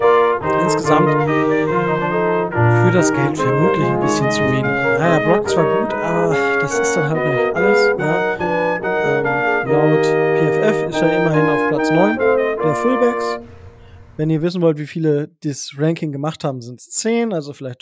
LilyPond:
<<
  \new Staff \with { instrumentName = "trumpet" } { \time 4/4 \tempo 4 = 143 d''4 c''4 d''8 dis''16 f''16 dis''8 d''8 | c''2 ais'2 | c''4. cis''8 dis''4 f''4 | dis''4 ais'16 cis''8. b'4 f''4 |
fis''4 dis''4 f''4 fis''4 | gis''4 fis''4 f''4 dis''4~ | dis''2 g''4 gis''4 | g''4 f''8 dis''8 d''2 | }
  \new Staff \with { instrumentName = "horn" } { \time 4/4 ais'4 g'8 a'8 ais'2~ | ais'4 a'4 f'4 g'8 f'8 | dis'4 f'4 dis'4 cis'4 | dis'8 gis'8 ais'4 gis'2 |
ais'4 fis'4 gis'4 ais'4 | b'4 ais'4. gis'8 g'4~ | g'2 ais'2~ | ais'4 c''4 ais'2 | }
  \new Staff \with { instrumentName = "trombone" } { \time 4/4 f'4 dis'4 f'4 g'4 | f'8 dis'16 d'16 dis'4 d'4 dis'8 cis'8 | c'8 ais8 gis2~ gis8 ais8 | c'8 gis8 dis'2 cis'4~ |
cis'4 b8 ais8 b4 dis'4 | d'4 dis'4 d'4 ais4~ | ais2 dis'4 f'4 | dis'4 c'4 f'2 | }
  \new Staff \with { instrumentName = "tuba" } { \time 4/4 ais4 dis4 d4 dis4 | f2 ais,4 dis4 | gis8 g8 f8 dis8 cis8 c8 cis4 | gis4 g4 gis4 cis'4 |
ais4 b4 gis4 fis4 | f4 fis8 gis8 ais4 dis4~ | dis2 dis'4 d'4 | dis'4 a4 ais2 | }
>>